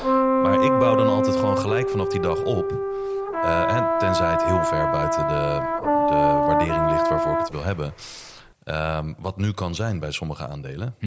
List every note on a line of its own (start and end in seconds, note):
0.00 1.66 C4
1.66 3.33 G4
3.33 5.83 E4
5.84 6.67 D4
6.67 7.50 E4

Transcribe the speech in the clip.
Maar ik bouw dan altijd gewoon gelijk vanaf die dag op. Eh, en tenzij het heel ver buiten de, de waardering ligt waarvoor ik het wil hebben. Ehm, wat nu kan zijn bij sommige aandelen.